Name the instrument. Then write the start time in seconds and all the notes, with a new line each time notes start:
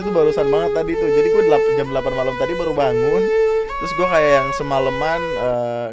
viola
0.00 G#4
0.92 A4
1.85 B4
2.79 A4
3.68 C#5
4.59 B4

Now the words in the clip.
tuh barusan banget tadi tuh. Jadi gua jam 8 malam tadi baru bangun. Terus gua kayak yang semalaman uh,